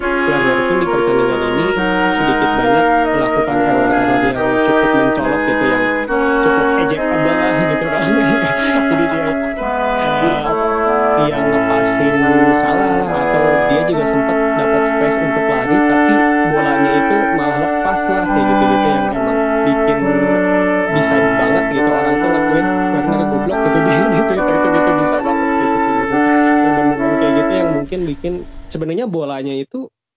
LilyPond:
<<
  \new Staff \with { instrumentName = "flute" } { \time 4/4 \tempo 4 = 69 cis''2 fis''4 f''8 dis''8 | f''4 dis''4 b'4 cis''4 | dis''4 e''2. | cis''8 d''8 e''4 fis''4 d''4 |
e''2 fis''4 g''4 | fis''4 g''4 e''4 d''4 | e''4 fis''2 e''4 | d''4 a''4 fis''4 e''4 | }
  \new Staff \with { instrumentName = "oboe" } { \time 4/4 gis'4 ais'2.~ | ais'8 gis'8 g'4 gis'4 fis'4 | gis'2. b'4 | e'4 a'2 gis'4 |
a'1~ | a'4 b'4 a'2~ | a'2. g'4 | fis'4 a'2. | }
  \new Staff \with { instrumentName = "clarinet" } { \time 4/4 f'2 dis'2 | d'4 dis'2 cis'4 | dis'4 cis'2 b4 | a8 b8 cis'4 d'8 cis'8 b4 |
cis'2 d'4 e'4 | d'2 cis'4 d'4 | cis'4 d'2 cis'4 | d'4 e'4 d'4 e'4 | }
  \new Staff \with { instrumentName = "bassoon" } { \time 4/4 cis'8 c'8 ais8 gis8 fis8 gis8 ais4 | ais,4 dis4 gis4 ais4 | c'4 cis'2 gis4 | a4 a,4 d4 e4 |
a2 d'4 cis'4 | d'4 g4 a4 fis4 | a,4 d8 e8 fis8 g8 a4 | b4 cis'4 d'4 cis'4 | }
>>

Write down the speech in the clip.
Werner pun di pertandingan ini sedikit banyak melakukan error-error yang cukup mencolok gitu yang cukup ejectable lah gitu kan. Jadi dia uh, apa dia ngepassing salah lah atau dia juga sempat dapat space untuk lari tapi bolanya itu malah lepas lah kayak gitu-gitu yeah. yang emang bikin bisa banget gitu. Orang tuh nge-tweet Werner goblok gitu. Di, di Twitter tuh gitu bisa banget gitu kayak gitu. Momen-momen kayak gitu yang mungkin bikin sebenarnya bolanya itu